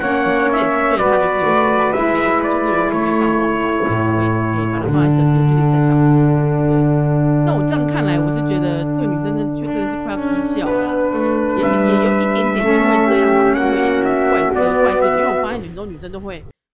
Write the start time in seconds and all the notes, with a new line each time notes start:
0.00 A#3 C#4 C#5 F#5
0.52 E5
0.97 B3 F#4 B4 D5
1.44 A3
1.92 G#3 E4 E5
2.43 D5
2.90 A3 A4 C#5
3.88 A2
4.85 D3 D4 F#5
9.67 D4
10.15 C#4
10.64 B3 B4
11.12 A3
11.62 G3 E5
12.58 A3 C#4 A4
13.07 G4
13.53 A#3 F#4 F#5
14.04 E5
14.53 B3 D5
15.01 E5